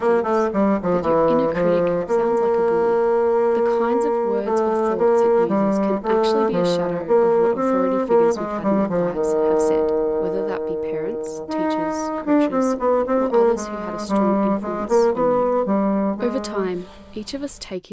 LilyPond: \new Staff \with { instrumentName = "bassoon" } { \time 4/4 \tempo 4 = 115 ais8 a8 g8 f8 e4 f4 | ais1~ | ais8 a4 ais4 g4 a8~ | a8 f4 ais4 c'4 ais8 |
gis8 g8 f8 dis2~ dis8~ | dis2 dis'4. d'8 | c'8 b8 c'8 ais8 gis4 g4 | gis8 ais8 b4 g4 gis4 | }